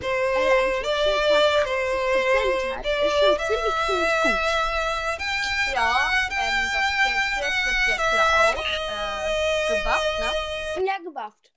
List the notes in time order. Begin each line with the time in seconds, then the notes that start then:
0.02 C5
0.83 D5
1.64 C5
2.84 D5
3.38 E5
5.18 G5
5.75 F#5
6.30 G5
7.41 F#5
7.98 E5
8.55 D#5